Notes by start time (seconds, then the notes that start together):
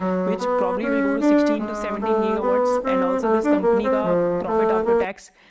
0.00 F#3
0.37 B3
0.82 C#4
1.20 D4
1.59 G#3
2.01 A3
2.40 B3
2.83 C4
3.21 A3
3.43 D4
3.61 A#3
3.83 C4
4.03 F3
4.46 A3
4.84 A#3